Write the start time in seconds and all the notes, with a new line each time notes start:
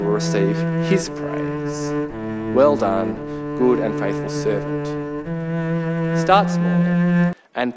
0.00 E3
1.06 D3
2.10 A2
3.15 D3
5.25 E3
6.32 F3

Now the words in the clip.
will receive His praise. Well done, good and faithful servant. Start small and